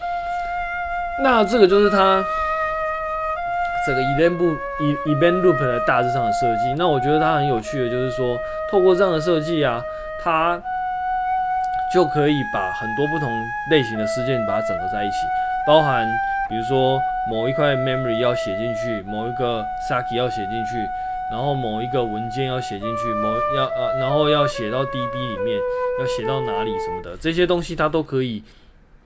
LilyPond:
\new Staff \with { instrumentName = "flute" } { \time 4/4 \tempo 4 = 71 f''2 dis''2 | f''4 cis''4 dis''4 f''4 | fis''4 dis''2.~ | dis''8 fis''2 gis''4.~ |
gis''8 e''4 fis''4 g''4 fis''8~ | fis''8 e''2 fis''4.~ | fis''2. d''4 | e''8 d''8 cis''4 b'4 a'4 | }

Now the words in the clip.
那这个就是它。这个 event loop event loop 的大致上的设计。那我觉得它很有趣的，就是说透过这样的设计啊，它就可以把很多不同类型的事件把它整合在一起，包含 比如说某一块 memory 要写进去，某一个 Saki 要写进去，然后某一个文件要写进去，某要呃，然后要写到 DB 里面，要写到哪里什么的，这些东西它都可以